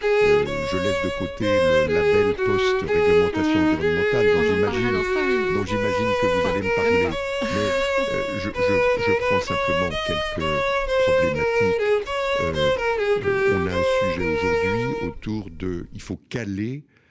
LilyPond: \new Staff \with { instrumentName = "violin" } { \time 4/4 \tempo 4 = 127 gis'4 cis''2 c''4 | gis'4 fis'4 gis'4 dis'4 | gis'2 fis'2 | b'2 ais'4 cis''4~ |
cis''2 b'4 ais'8 b'8 | cis''4 dis''4 cis''4 c''4 | ais'4 gis'8 cis''4 c''8 ais'8 gis'8 | g'4 c''4 ais'2 | }